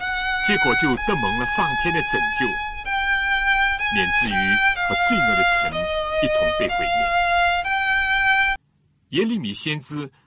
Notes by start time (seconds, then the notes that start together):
0.00 F#5
0.96 G#5
2.84 G5
3.79 G#5
4.30 G5
4.75 F5
5.72 D#5
6.69 F5
7.64 G5